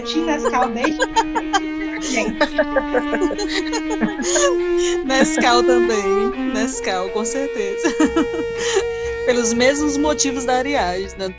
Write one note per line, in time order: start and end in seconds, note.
0.00 0.85 A#3
0.85 2.51 D#4
2.51 3.34 D4
3.34 4.19 D#4
4.21 5.06 F4
5.06 5.48 D#4
5.50 5.91 F4
5.91 6.33 G4
6.34 6.73 C4
6.73 11.16 A#4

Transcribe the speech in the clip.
Tim Nescau desde, desde gente. Nescau também. Nescau, com certeza. Pelos mesmos motivos da Ariadna.